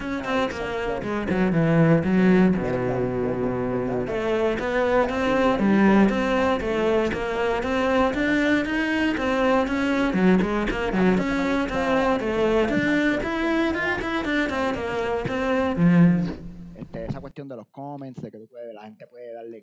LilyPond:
\new Staff \with { instrumentName = "cello" } { \time 4/4 \tempo 4 = 118 cis'8 c'8 ais4 gis8 fis8 e4 | fis4 b,2. | a4 b4 c'4 g4 | c'4 a4 ais4 c'4 |
d'4 dis'4 c'4 cis'4 | fis8 gis8 ais8 fis8 cis'4 c'4 | a4 d'4 e'4 f'8 e'8 | d'8 c'8 ais4 c'4 f4 | }